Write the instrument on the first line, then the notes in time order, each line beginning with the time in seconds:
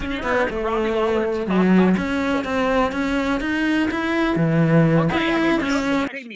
cello
0.00 C#4
0.22 B3
0.49 A3
1.46 F#3
1.97 C#4
2.44 C4
2.92 C#4
3.40 D#4
3.90 E4
4.36 E3
5.12 E4
5.60 C#4